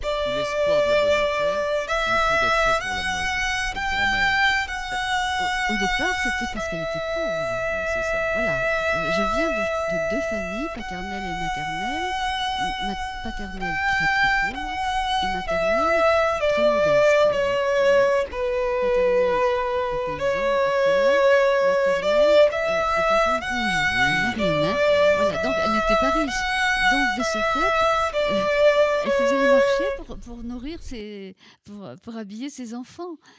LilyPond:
\new Staff \with { instrumentName = "violin" } { \time 4/4 \tempo 4 = 64 d''2 e''4 fis''4 | g''4 fis''2 e''4~ | e''2.~ e''8 fis''8~ | fis''2~ fis''8 g''4 fis''8~ |
fis''8 e''4 d''4 cis''4 b'8~ | b'4. cis''2 d''8 | e''4 fis''4 d''4 e''4 | fis''4 e''4 d''4 cis''4 | }